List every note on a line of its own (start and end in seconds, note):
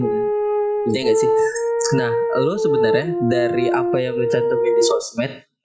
0.00 0.99 G#4
1.02 1.52 A4
1.52 2.53 A#4
2.53 3.03 A4
3.03 4.03 F4
4.04 5.03 A#4